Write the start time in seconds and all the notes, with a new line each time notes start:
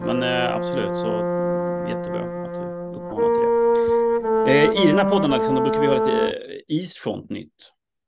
0.00 F3
3.15 A#3
4.21 A3
4.74 G3
5.27 A3